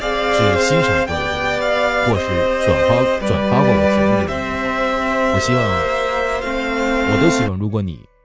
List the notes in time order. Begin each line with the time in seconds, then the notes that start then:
0.00 C4 G#4 D5 F5
0.54 C5
1.06 B3 G4 D5 G5
1.61 F5
2.13 C4 C5 D#5
3.20 G3 B4 D5
4.27 C4 C5 E5
5.39 A#3
6.41 A3 C4 F5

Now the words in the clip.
是欣赏过我的人，或是转发转发过我节目的人也好，我希望，我都希望，如果你